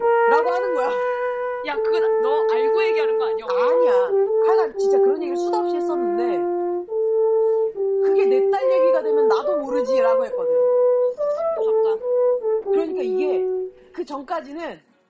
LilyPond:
\new Staff \with { instrumentName = "horn" } { \time 4/4 \tempo 4 = 140 ais'4 b'2. | a'1 | b'4. g'8 a'4 g'4 | f'1 |
a'2 g'2 | c''4 a'4 d''8 b'8 c''4 | b'2 d''8 e''8 a'4 | b'4 a'8 g'8 fis'2 | }